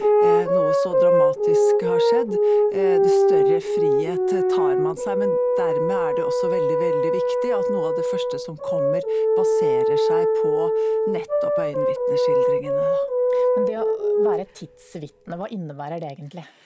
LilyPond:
\new Staff \with { instrumentName = "horn" } { \time 4/4 \tempo 4 = 133 gis'4 cis''4 c''4 gis'4 | ais'4 gis'4 g'2 | gis'4 fis'2 b'4~ | b'1~ |
b'2. cis''4 | a'1~ | a'4 d''4 c''8 b'4. | cis''4 b'4. a'8 gis'4 | }